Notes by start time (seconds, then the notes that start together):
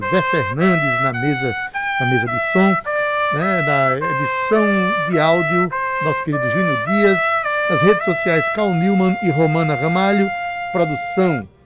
0.01 C5
0.59 E5
1.13 F#5
1.73 G5
2.26 E5
2.85 D5
3.41 E5
4.01 C5
4.54 D5
5.12 E5
5.70 C5
6.31 D5
6.86 E5
7.43 D5
7.99 E5
8.57 F5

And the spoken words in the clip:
Zé Fernandes na mesa, na mesa de som, né, na edição de áudio, nosso querido Júnior Dias, nas redes sociais Cal Newman e Romana Ramalho, produção